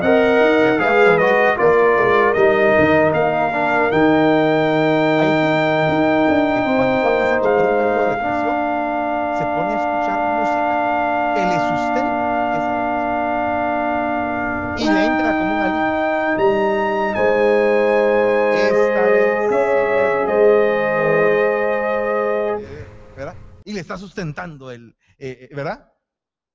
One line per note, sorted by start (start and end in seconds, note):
0.00 0.40 C4
0.00 0.79 A#4
0.00 0.78 D#5
0.00 0.79 F#5
0.40 0.78 D#4
0.78 1.56 G#3
0.78 1.18 G#4
0.78 1.58 B4
0.78 1.17 F5
1.17 1.56 F#4
1.17 1.56 D#5
1.56 1.96 A#3
1.56 2.34 F4
1.56 6.65 A#4
1.56 2.33 D5
1.96 2.35 G#3
2.33 2.75 G3
2.33 3.51 D#4
2.33 3.11 D#5
2.78 3.13 D#3
3.13 3.91 A#3
3.13 3.91 F5
3.51 3.90 D4
3.90 5.87 D#3
3.90 8.19 D#4
3.90 7.42 G5
5.88 6.27 D#4
6.28 6.65 D4
6.65 7.03 C4
6.65 8.19 C5
7.03 7.41 A#3
7.41 8.18 G#3
7.41 14.84 F5
8.18 14.80 A#3
8.18 14.81 D4
8.18 17.15 A#4
14.80 16.36 D#4
14.80 18.73 D#4
14.80 16.37 G5
16.37 17.15 G3
16.37 17.14 A#5
17.14 19.50 G#3
17.14 19.49 C5
17.14 18.70 G#5
18.70 22.62 G#4
18.70 19.48 D#5
19.50 20.26 C#4
19.50 20.27 C#5
19.50 20.26 E5
20.26 22.60 G#3
20.26 22.61 C5
20.26 22.60 D#5